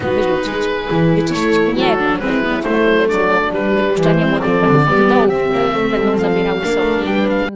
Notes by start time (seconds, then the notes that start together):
0.00 B3 D#4 F#4 B4
0.43 G#3 G#4
0.89 E3 E4
1.30 A3 A4 C#5
1.73 F#3 F#4
1.79 A4
1.98 D4
2.18 G#3 C4 E4 B4
2.43 B3
2.62 A3 C5
3.07 F#3 D4 D5
3.52 G3 B4
3.96 E3 E4 C5
4.18 C4
4.41 F3 A4 D5
4.67 D3
4.84 G3 B3 G4
5.27 C4 E5
5.52 A#3
5.73 A3 A4
5.95 G3
6.16 F3 F5
6.62 A#3 D4 A#4
6.80 A3
7.04 G3 B4 G5
7.29 F5